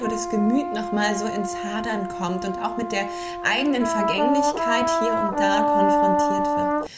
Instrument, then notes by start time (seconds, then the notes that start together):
trombone
0.00 F4
3.79 E4
4.16 D4
4.56 E4
5.33 D4